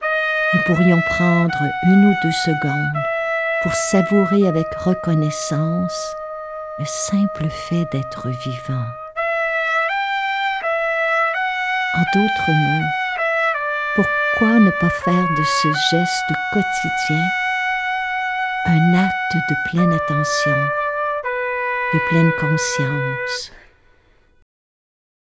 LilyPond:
\new Staff \with { instrumentName = "trumpet" } { \time 4/4 \tempo 4 = 82 dis''4 e''4 fis''2 | e''2 dis''2~ | dis''1~ | dis''8 e''4 g''4 e''4 fis''8~ |
fis''8 g''4 fis''8 e''8 d''4.~ | d''8 cis''4 fis''2~ fis''8~ | fis''2. d''4~ | d''4 b'2. | }